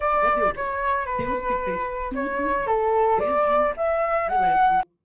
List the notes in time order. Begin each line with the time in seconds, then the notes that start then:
0.00 D5
0.56 C#5
1.05 B4
2.14 C#5
2.66 A4
3.19 D5
3.76 E5
4.29 F#5